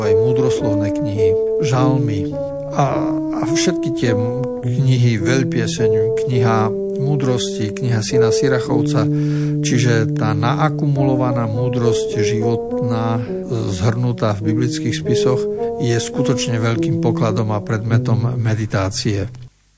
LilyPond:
\new Staff \with { instrumentName = "tuba" } { \time 4/4 \tempo 4 = 104 a4 d'4 a4 d4 | cis'4 dis'4 e'4 b4 | b,4 e4 a4 g4~ | g2 a4 d4~ |
d2. d'8 cis'8 | b8 a8 gis8 ais8 b4 fis4~ | fis4 dis4 gis4 ais4 | b4 e4 fis4 b,4 | }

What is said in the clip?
aj múdroslovné knihy, žalmy a, a všetky tie knihy, veľpieseň, kniha múdrosti, kniha syna Sirachovca, čiže tá naakumulovaná múdrosť životná zhrnutá v biblických spisoch je skutočne veľkým pokladom a predmetom meditácie.